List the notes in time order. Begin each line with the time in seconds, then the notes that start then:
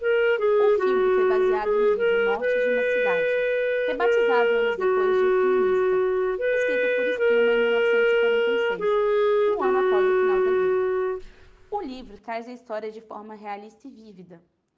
0.00 A#4
0.38 G#4
0.77 F#4
1.61 G#4
1.96 A#4
2.40 B4
3.98 A#4
4.78 F#4
6.38 B4
7.18 A#4
8.78 G#4
9.59 F#4